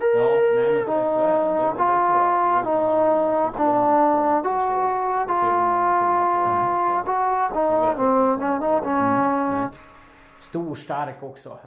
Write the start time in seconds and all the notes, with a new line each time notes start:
0.00 A#4
0.86 D#4
1.77 F4
2.63 D#4
3.57 D4
4.43 F#4
5.28 F4
7.06 F#4
7.53 D#4
7.96 C4
8.38 C#4
8.60 D#4
8.83 C#4